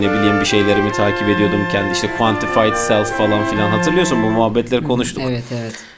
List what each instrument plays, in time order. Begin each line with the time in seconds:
0.00 double bass D4, cello A4, oboe D5, clarinet F5
0.45 double bass E4, cello G4, oboe C5, clarinet G5
0.90 double bass F4, cello F4, clarinet A5
1.35 double bass F3
1.77 double bass F4
2.04 double bass E4
2.22 double bass D4, oboe D5
2.47 double bass C4
2.65 double bass A#3, clarinet G5
3.10 double bass C4, cello E4, oboe C5
3.54 double bass F3, cello F4, clarinet A5
3.99 cello E4